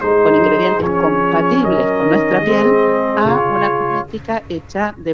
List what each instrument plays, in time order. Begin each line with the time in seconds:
0.00 tuba G#3, trombone D#4, horn G#4, trumpet C5
0.39 tuba F#3
0.80 tuba F3, trombone C#4, trumpet C#5
1.61 tuba F#3, horn A#4, trumpet D#5
2.03 tuba D#3
2.40 tuba G#3, trombone C4, horn G#4
3.24 tuba C#3, trombone F4, trumpet C#5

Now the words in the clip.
con ingredientes compatibles con nuestra piel a una cosmética hecha de